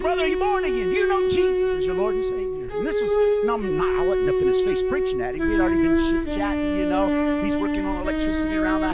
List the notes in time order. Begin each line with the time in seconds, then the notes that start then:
0.00 F#4
2.69 G#4
3.61 F#4
5.38 E4
6.25 D4
8.04 D#4